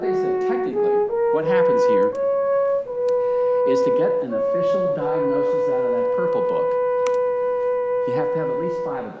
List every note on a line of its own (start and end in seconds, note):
0.00 0.72 F#4
0.72 1.08 G#4
1.09 1.42 A#4
1.42 2.12 B4
2.12 2.83 C#5
2.86 4.28 B4
4.28 4.98 C#5
4.98 9.09 B4